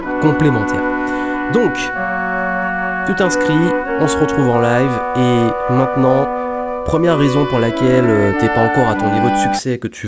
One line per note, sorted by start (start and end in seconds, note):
0.00 1.92 B2
0.00 1.92 D4
0.00 7.03 F#4
0.00 1.91 B4
1.92 3.21 F#3
1.92 3.19 A#3
1.92 3.21 C#5
3.20 3.85 B3
3.20 3.83 D4
3.20 3.84 B4
3.83 4.49 A#3
3.83 4.47 C#4
3.83 4.48 C#5
4.47 7.03 B3
4.47 7.67 B3
4.47 7.66 D5
7.03 7.65 F#4
7.03 7.98 B4
7.65 8.30 C#4
7.65 8.29 E4
7.65 8.30 E5
8.01 8.93 A4
8.30 8.94 D4
8.30 9.59 D4
8.30 8.97 F#5
8.93 9.58 G3
8.93 9.57 B4
8.93 9.59 G5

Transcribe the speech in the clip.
complémentaires. Donc, tu t'inscris, on se retrouve en live. Et maintenant, première raison pour laquelle tu n'es pas encore à ton niveau de succès que tu